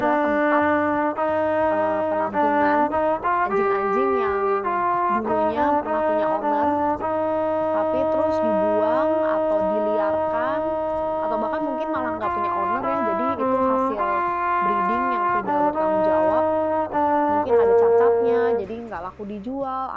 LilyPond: \new Staff \with { instrumentName = "trombone" } { \time 4/4 \tempo 4 = 103 d'2 dis'2 | d'4 dis'8 f'8 g'2 | f'4 dis'8 d'8 dis'4 d'4 | dis'1~ |
dis'1~ | dis'4 f'4 e'4 c'4 | f'2~ f'8 d'8 dis'4~ | dis'4 d'4 ais2 | }